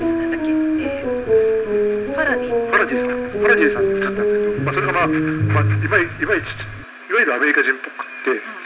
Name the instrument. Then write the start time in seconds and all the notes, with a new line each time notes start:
tuba
0.00 E4
0.38 D#4
0.82 C#4
1.03 B3
1.26 A3
1.65 G#3
2.06 C#4
2.28 B3
2.48 A#3
2.90 B3
3.33 G#3
3.76 G3
4.14 G#3
4.57 C#3
5.00 D#3
5.38 G#2